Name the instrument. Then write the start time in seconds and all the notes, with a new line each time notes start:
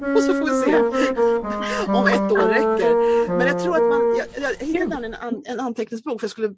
bassoon
0.00 C#4
0.46 C4
0.70 A#3
0.90 C4
1.16 A#3
1.42 G#3
1.86 G3
2.36 A3
2.80 A#3
3.26 F3
3.74 A#3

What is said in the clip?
Och så får vi se om ett år räcker. Men jag tror att man, jag, jag hittade en, an- en anteckningsbok, för jag, skulle,